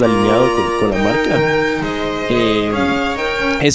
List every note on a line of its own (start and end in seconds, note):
0.00 0.91 A#3
0.00 0.90 F4
0.00 0.92 D5
0.00 0.91 A#5
0.90 2.26 D#4
0.90 1.36 D#4
0.90 1.82 A#4
0.90 1.82 G5
1.36 1.80 D#3
1.80 2.70 G#3
1.80 2.70 C5
1.80 2.72 D#5
2.27 3.17 G#4
2.70 3.15 C#4
2.70 3.60 C#5
2.70 3.17 F5
3.15 3.37 D#4
3.15 3.62 A#4
3.15 3.62 G5
3.38 3.60 C#4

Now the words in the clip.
alineado con, con la marca? Em, es